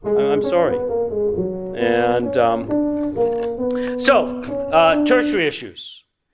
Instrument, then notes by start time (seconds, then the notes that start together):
tuba
0.04 G#3
0.43 C#4
0.68 B3
0.89 A#3
1.10 G#3
1.36 F#3
1.78 B3
2.22 C#4
2.68 D4
3.15 A#3
3.57 B3
4.47 C#4
4.91 D4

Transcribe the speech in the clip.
I'm sorry. And um, so, uh, tertiary issues.